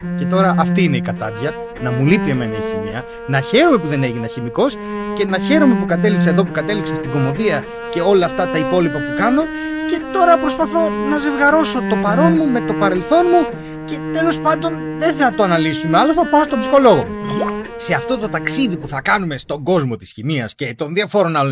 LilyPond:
\new Staff \with { instrumentName = "cello" } { \time 4/4 \tempo 4 = 102 f2 ais4 a8 g8 | a4 ais2. | gis4 g4 f4 dis4 | ais8 gis8 ais4 c'4 d'4 |
dis'4 c'4 gis4 ais8 gis8 | g8 f8 dis4 ais4 dis4~ | dis2 dis'4. d'8 | c'8 ais8 gis4 ais4 dis4 | }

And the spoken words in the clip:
Και τώρα αυτή είναι η κατάντια. Να μου λείπει εμένα η χημεία, να χαίρομαι που δεν έγινα χημικός και να χαίρομαι που κατέληξα εδώ που κατέληξα στην κομμωδία και όλα αυτά τα υπόλοιπα που κάνω. Και τώρα προσπαθώ να ζευγαρώσω το παρόν μου με το παρελθόν μου και τέλος πάντων δεν θα το αναλύσουμε άλλο, θα πάω στον ψυχολόγο μου. Σε αυτό το ταξίδι που θα κάνουμε στον κόσμο της χημίας και των διαφόρων άλλων